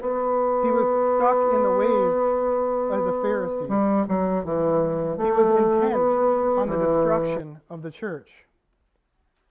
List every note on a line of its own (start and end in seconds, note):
0.00 3.68 B3
3.68 4.05 G3
4.08 4.44 F#3
4.44 5.17 E3
5.17 5.91 A3
5.91 6.65 B3
6.66 7.40 E3